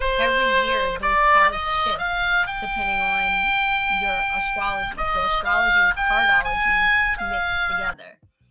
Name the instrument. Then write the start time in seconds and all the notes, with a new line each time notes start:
oboe
0.00 C5
1.02 D5
1.51 D#5
1.98 F5
2.46 G5
4.97 D#5
5.44 F5
5.96 G5
6.43 G#5
7.18 F5